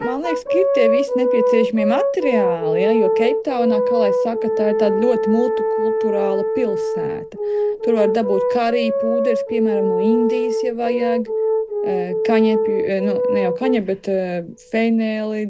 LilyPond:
\new Staff \with { instrumentName = "horn" } { \time 4/4 \tempo 4 = 139 ais'8 b'8 cis''4. b'4. | cis''4 b'4 a'2 | b'2 a'2~ | a'1~ |
a'4 gis'4 a'4 b'4 | cis''2 a'2~ | a'4 b'4 a'4 gis'4 | a'2 b'4. a'8 | }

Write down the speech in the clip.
man liekas, ka ir tie visi nepieciešamie materiāli, ja, jo Keiptaunā, kā lai saka, tā ir tāda ļoti multikulturāla pilsēta. Tur var dabūt kariju pūderis, piemēram, no Indijas, ja vajag, kaņepju, nu, ne jau kaņep, bet feinēli,